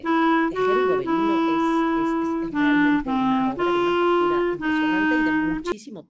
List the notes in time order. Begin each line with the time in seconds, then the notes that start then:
0.03 E4
0.52 F#4
1.03 E4
2.52 D4
3.04 C4
3.55 F4
4.58 D#4
5.64 F4